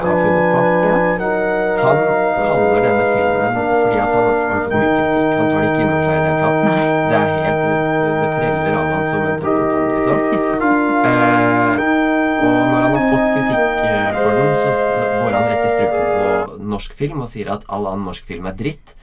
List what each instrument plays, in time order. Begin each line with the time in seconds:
0.00 tuba F3, trombone D4, horn B4, trumpet G#5
1.16 tuba F#3, trombone D#4, horn A#4, trumpet F#5
1.77 trumpet F5
2.34 tuba G#3, horn B4
3.52 tuba A#3, trombone D4, horn A#4
4.69 tuba D#3, trombone D#4, trumpet G5
9.42 tuba D#4, trombone G4, trumpet D#5
10.59 tuba D4, trombone F4, trumpet F5
11.77 tuba D#4, trombone D#4, trumpet G5
12.38 tuba D4
12.93 tuba C4, horn D#5, trumpet G#5
13.52 tuba A#3, trumpet G5
14.12 tuba G#3, trombone C5, trumpet F5
15.27 tuba A#3, trombone A#4, horn D5
15.90 trombone G#4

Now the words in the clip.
jeg har funnet på. Ja. Han kaller denne filmen fordi at han har fått mye kritikk. Han tar det ikke inn over seg i det hele tatt. Nei. Det er helt Det preller av han som en teflonpanne, liksom. eh, og når han har fått kritikk eh, for den, så så går han rett i strupen på norsk film og sier at all annen norsk film er dritt.